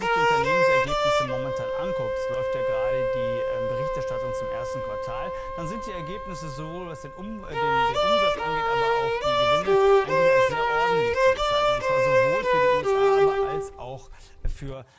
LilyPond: \new Staff \with { instrumentName = "violin" } { \time 4/4 \tempo 4 = 140 ais'4 c''4 d''4 c''4~ | c''1~ | c''1~ | c''1~ |
c''4. ais'4 d''4 ais'8~ | ais'4. d''4 g'4 c''8~ | c''8 ais'4. c''8 d''4 c''8~ | c''4 b'4 g'2 | }